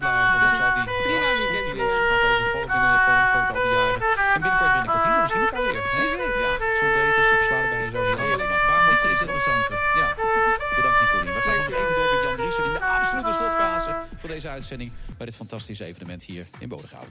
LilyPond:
\new Staff \with { instrumentName = "oboe" } { \time 4/4 \tempo 4 = 136 fis'2 b'2 | ais'2 fis'2 | b'4 a'8 g'8 fis'4 e'4 | a'8 b'8 cis''4 b'4 a'4~ |
a'2 b'8 cis''8 d''4~ | d''4 cis''4 d''4 a'4 | d''4. cis''4 b'4. | ais'4 fis'4 e'2 | }